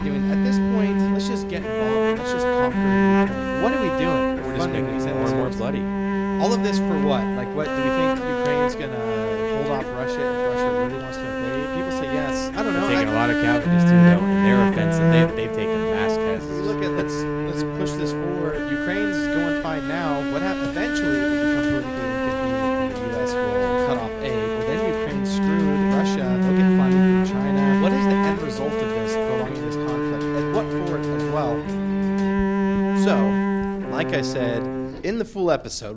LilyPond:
\new Staff \with { instrumentName = "cello" } { \time 4/4 \tempo 4 = 55 g4. a8 b8 g8 c'4 | c4 g2 c'8 b8 | a4 b4 c'4. cis'8 | d'8 f8 g8 e8 a4 d4~ |
d4 d'4 cis'4 d'4 | c'4 b4 a4 g4 | fis4 g4 a4 d4~ | d4 g2 c4 | }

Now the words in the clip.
doing? At this point, let's just get involved and let's just conquer Ukraine. What are we doing? We're just Funding making these it more and more wars? bloody. All of this for what? Like, what do we think Ukraine's gonna hold off Russia if Russia really wants to invade? People say yes. I don't know. They're know. taking I- a lot of casualties too, though, and they're offensive. They've they've taken mass casualties. Well, you look at let's let's push this forward. Ukraine's going fine now. What hap- eventually it will become politically inconvenient, and the U.S. will cut off aid. Well, then Ukraine's screwed. Russia they'll get funding from China. What is the end result of this prolonging this conflict, and what for it as well? So, like I said in the full episode,